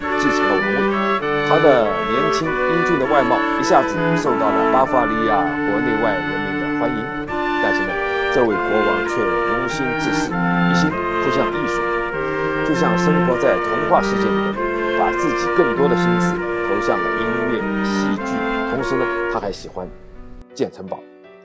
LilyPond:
<<
  \new Staff \with { instrumentName = "oboe" } { \time 4/4 \tempo 4 = 99 d''4. e''8 fis''4 e''4 | d''4 cis''4 b'4 a'4 | d''4 fis''2. | a''4 g''4 f''4 d''4 |
g''4 f''4 dis''4 d''4 | c''2 d''4 dis''4 | c''4 d''4 f''4 d''4~ | d''4 dis''4 f''4 cis''4 | }
  \new Staff \with { instrumentName = "trumpet" } { \time 4/4 a'4 b'8 cis''8 d''4 cis''4 | b'4 a'4. gis'8 e'4 | a'1 | d''2 c''4 ais'4~ |
ais'4 a'4 c''4 ais'4~ | ais'4 a'4 ais'2 | c''4. ais'8 a'4 ais'4~ | ais'2 c''4 ais'4 | }
  \new Staff \with { instrumentName = "clarinet" } { \time 4/4 fis'4 g'4 a'4. g'8 | fis'4 e'4. d'8 cis'4 | d'1 | f'4 g'4 f'2 |
dis'8 d'8 c'4 f'2 | g'4 f'2 g'4 | f'1~ | f'4 dis'8 d'8 c'4 f'4 | }
  \new Staff \with { instrumentName = "cello" } { \time 4/4 d'4 g4 d4 a4 | b4 cis'8 d'8 e'8 e8 a4 | d1 | d'4 ais4 a4 ais4 |
dis4 f4 a4 ais4 | dis4 f4 ais8 a8 g4 | a4 ais4 f4 ais4 | a4 g4 a4 ais4 | }
>>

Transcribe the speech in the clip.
继承了王位。他的年轻英俊的外貌一下子受到了巴伐利亚国内外人民的欢迎，但是呢，这位国王却无心治世，一心扑向艺术，就像生活在童话世界里的人，把自己更多的心思投向了音乐、戏剧。同时呢，他还喜欢建城堡，